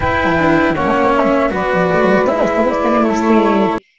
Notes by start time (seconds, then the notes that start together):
0.00 E4 B4 G5
0.37 D4
0.74 A#3 C#4 C#5 F#5
1.14 E5
1.50 B3 F#4 B4 D5
1.92 A3
2.26 G#3 E4 E5
2.69 D5
3.02 A3 A4 C#5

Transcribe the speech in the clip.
para lo que haga falta, porque como, como todos, todos tenemos que,